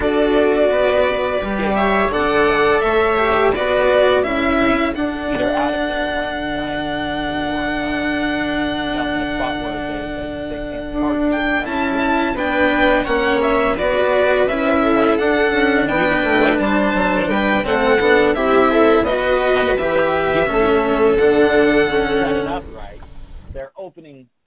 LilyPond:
<<
  \new Staff \with { instrumentName = "violin" } { \time 4/4 \tempo 4 = 85 d''2~ d''8 e''8 fis''4 | e''4 d''4 e''4 fis''4~ | fis''1~ | fis''1 |
g''8 a''4 g''4 fis''8 e''8 d''8~ | d''8 e''4 fis''4 g''4 a''8~ | a''8 g''8 fis''4 e''4 dis''4 | e''2 fis''2 | }
  \new Staff \with { instrumentName = "viola" } { \time 4/4 a'4 b'4. cis''8 d''4 | cis''4 b'4 a'2~ | a'1~ | a'1~ |
a'4. b'4 cis''4 b'8~ | b'4 a'4. b'4 c''8~ | c''8 b'8 a'4 g'8 a'8 b'4~ | b'4 a'2. | }
  \new Staff \with { instrumentName = "cello" } { \time 4/4 fis'2 g'4 a'4~ | a'8 g'8 fis'4 e'4 d'4~ | d'1~ | d'1~ |
d'8 e'4 d'4 cis'4 fis'8~ | fis'8 e'4 d'2~ d'8~ | d'4 c'8 d'8 e'4 fis'4 | g'4 cis'4 d'4 cis'4 | }
  \new Staff \with { instrumentName = "bassoon" } { \time 4/4 d'4 b4 g4 d4 | a4 b4 cis'4 d'4~ | d'4 d2.~ | d2.~ d8 d'8~ |
d'8 cis'4 b4 ais4 b8~ | b8 cis'4 d'8 cis'8 b8 a8 g8 | fis8 g8 a8 b8 c'4 b4 | e4 a4 d2 | }
>>